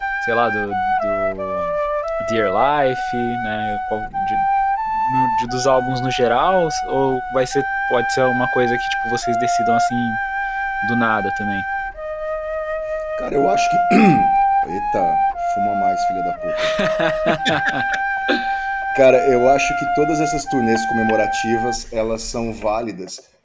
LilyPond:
\new Staff \with { instrumentName = "flute" } { \time 4/4 \tempo 4 = 88 g''4 fis''8 e''8 d''4 e''4 | fis''2 g''4 a''4 | fis''2. g''4~ | g''4. f''4 g''4.~ |
g''4. dis''2 f''8~ | f''8 g''4 gis''8 g''8 f''4. | dis''4. g''2~ g''8 | f''2 g''2 | }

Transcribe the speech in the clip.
sei lá, do, do Dear Life, né? Qual, de, no, de, dos álbuns no geral, ou vai ser, pode ser uma coisa que, tipo, vocês decidam assim, do nada também? Cara, eu acho que... Eita, Fuma mais, filha da puta. Cara, eu acho que todas essas turnês comemorativas, elas são válidas